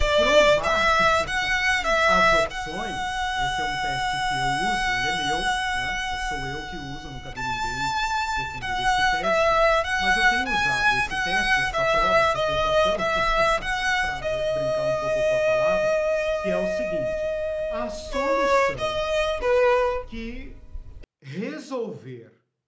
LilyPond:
\new Staff \with { instrumentName = "violin" } { \time 4/4 \tempo 4 = 96 d''4 e''4 fis''4 e''4 | fis''1~ | fis''2.~ fis''8. a''16~ | a''4.~ a''16 fis''4 e''4 fis''16~ |
fis''8. gis''4 fis''4 e''4 dis''16~ | dis''8. e''4 fis''4 dis''4~ dis''16~ | dis''1~ | dis''4 cis''4 dis''4 b'4 | }